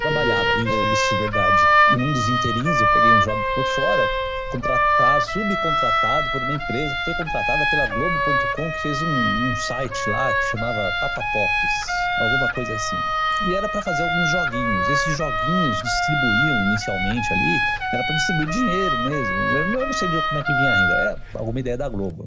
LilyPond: \new Staff \with { instrumentName = "oboe" } { \time 4/4 \tempo 4 = 91 ais'4 c''4 d''4 dis''4 | d''4 c''2 d''4 | e''2 f''4 gis''4 | cis''4 dis''2 cis''4 |
f''4 gis''4 f''4 dis''4~ | dis''4 f''4 cis''4 dis''4 | f''4. fis''8 gis''4 fis''4 | dis''4 cis''4 dis''4 f''4 | }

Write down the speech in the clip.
Trabalhava, primeiro. isso, é. isso verdade. Num dos interins, eu peguei um job por fora contratado, subcontratado por uma empresa que foi contratada pela Globo.com, que fez um, um, site lá que chamava Papa Pops, alguma coisa assim. E era para fazer alguns joguinhos. Esses joguinhos distribuíam inicialmente ali, era para distribuir dinheiro mesmo. Eu não sei de como é que vinha a renda. É alguma ideia da Globo.